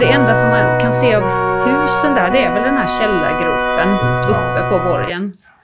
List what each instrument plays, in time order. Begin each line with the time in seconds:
0.00 tuba B2, trombone D#4, oboe F#4, flute B4
1.15 tuba F#3, trombone F#4, oboe A#4, flute C#5
2.28 tuba B3, oboe B4, flute D#5
4.00 tuba B2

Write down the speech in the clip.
det enda som man kan se av husen där, det är väl den här källargropen ja. uppe på borgen.